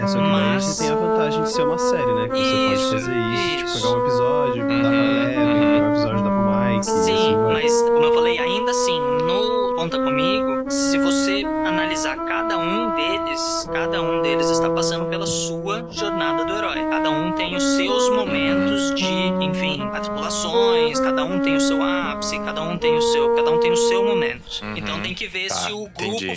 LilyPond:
\new Staff \with { instrumentName = "bassoon" } { \time 4/4 \tempo 4 = 79 g4 a4 b4 c'4 | f'4 b4 cis'4 d'4 | g4 a4 ais4 b4~ | b4 c'4 cis'4 dis'4 |
e'2 e2~ | e4 e'4 dis'4 cis'8 b8 | cis'4 fis4 gis4 ais8 c'8 | cis'4 gis4 ais2 | }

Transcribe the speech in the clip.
É, só que daí mas... você tem a vantagem de ser uma série, né? Que você pode Isso, fazer isso, tipo, isso. pegar um episódio, dar pra Uhum, Eleven, uhum. pegar um episódio, dar pro Mike, e Sim, assim vai. mas como eu falei, ainda assim, no Conta Comigo, se você analisar cada um deles, cada um deles está passando pela sua jornada do herói. Cada um tem os seus momentos Uhum. de, enfim, atribulações, cada um tem o seu ápice, cada um tem o seu, cada um tem o seu momento. Uhum. Então tem que ver Tá, se o grupo entendi.